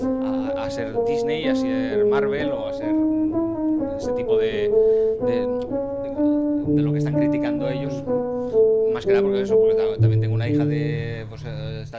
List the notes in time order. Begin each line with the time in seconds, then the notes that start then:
0.00 C4
0.44 C#4
0.94 A#3
1.42 C4
1.89 G#3
2.39 C#4
2.81 D#4
3.32 E4
3.54 D#4
3.78 C#4
4.03 B3
4.26 A3
4.51 G#3
4.70 A3
5.19 B3
5.70 C#4
6.15 D4
6.63 D3
7.13 D4
7.58 C#4
8.06 B3
8.51 A3
9.04 G3
9.48 A3
9.98 A2
10.45 D3